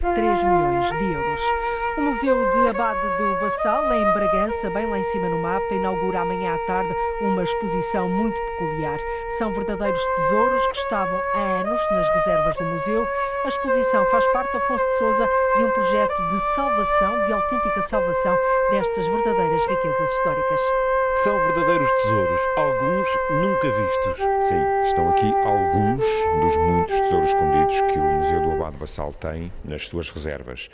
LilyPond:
\new Staff \with { instrumentName = "flute" } { \time 4/4 \tempo 4 = 67 f'4 ais'4. c''8 cis''4 | dis''4 ais'2.~ | ais'2. c''4 | cis''4 dis''4 cis''4~ cis''16 c''8. |
cis''8 c''4. d''2 | c''4 ais'4 c''2~ | c''2. g'4~ | g'4 a'4 g'2 | }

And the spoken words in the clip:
3 milhões de euros. O Museu de Abade de Ubassal, em Bragança, bem lá em cima no mapa, inaugura amanhã à tarde uma exposição muito peculiar. São verdadeiros tesouros que estavam há anos nas reservas do museu. A exposição faz parte, Afonso de Souza, de um projeto de salvação, de autêntica salvação destas verdadeiras riquezas históricas. São verdadeiros tesouros, alguns nunca vistos. Sim, estão aqui alguns dos muitos tesouros escondidos que o Museu do Abade Bassal tem nas suas reservas.